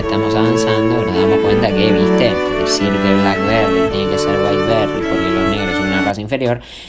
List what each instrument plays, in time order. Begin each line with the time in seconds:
0.00 cello A2, viola A3, clarinet E4, violin C#5
1.12 cello A3, viola C#4, violin A4
1.41 cello G3, viola B3
1.68 cello F#3, viola A3, clarinet D4, violin D5
1.97 clarinet E4
2.24 cello B3, viola D4, clarinet F#4
2.51 cello A3
2.79 cello G3, clarinet B4, violin E5
3.32 cello A3, viola C#4, clarinet A4
3.90 cello D3, viola F#4, violin D5
4.99 cello C#4, viola E4, violin E5
5.55 cello D4, viola D4, violin F#5
5.85 viola C#4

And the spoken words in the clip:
estamos avanzando nos damos cuenta que, viste, decir que Blackberry tiene que ser Whiteberry porque los negros son una raza inferior